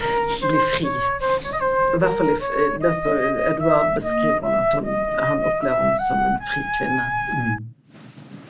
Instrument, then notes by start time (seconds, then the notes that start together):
flute
0.00 A#4
0.40 C5
0.82 C#5
1.20 C5
1.43 C#5
1.51 D#5
1.60 C5
2.00 A#4
2.39 C#5
2.79 D#5
3.59 E5
4.01 D#5
4.42 E5
4.82 D#5
5.61 E5
5.98 F#5
6.39 G#5